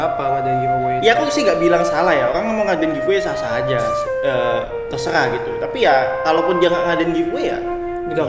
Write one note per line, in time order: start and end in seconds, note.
0.00 1.13 F5
1.13 2.31 D5
2.32 3.48 D#5
3.48 4.05 D5
4.05 4.64 C5
4.69 5.87 A#4
5.87 7.03 C5
7.03 8.21 F4